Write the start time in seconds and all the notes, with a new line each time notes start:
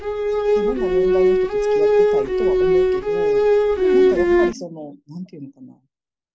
0.00 G#4
0.75 F#4
1.49 G#4
2.26 F#4
3.01 G#4
3.76 F#4
4.14 F4